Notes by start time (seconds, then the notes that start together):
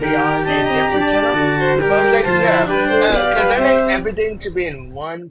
0.00 D#3 G4 A#4 G5
0.44 D4 D#5 A5
0.64 C4 A#5
0.91 D4 D5
0.98 A5
1.33 D3 F#4
1.58 C5
1.79 G3 G4 A#4 G5
2.22 F3 F4 C5 A5
2.43 E4
2.65 G3 D4 B4 G5
2.87 A3 C5
3.11 B3 G4 D5 F5
3.34 G3 B4
3.55 C4 C5 E5